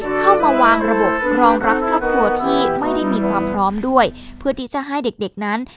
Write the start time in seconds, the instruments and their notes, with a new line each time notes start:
0.00 bassoon D3, clarinet F#4, oboe A4, flute D5
0.38 bassoon G#3, clarinet E4, oboe B4, flute E5
0.79 bassoon A3, oboe A4, flute C5
1.18 bassoon B3, clarinet D4, flute B4
1.40 oboe G#4
1.47 oboe G4
1.59 bassoon C4, clarinet D#4, oboe F#4, flute A4
1.80 oboe E4, clarinet E4
1.98 bassoon D#3, clarinet B3, oboe F#4, flute B4
2.38 bassoon E3, oboe E4, flute G4
2.79 bassoon B2, clarinet A3, oboe D#4, flute F#4
2.99 clarinet G3, flute E4
3.20 bassoon E2, oboe B3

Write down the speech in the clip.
เข้ามาวางระบบรองรับครอบครัวที่ไม่ได้มีความพร้อมด้วยเพื่อที่จะให้เด็กๆนั้น